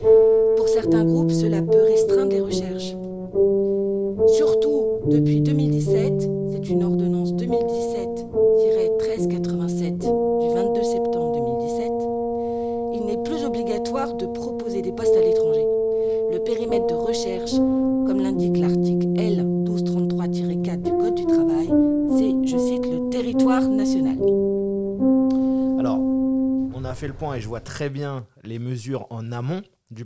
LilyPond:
\new Staff \with { instrumentName = "tuba" } { \time 4/4 \tempo 4 = 72 a4 e4 a8 g8 fis4 | g4 a4 d4 g4 | f4 ais4 a4 f4 | ais1~ |
ais2 a2 | ais4 c'4 f2~ | f4 f'8 e'8 d'8 c'8 b4 | c'4 g4 c'2 | }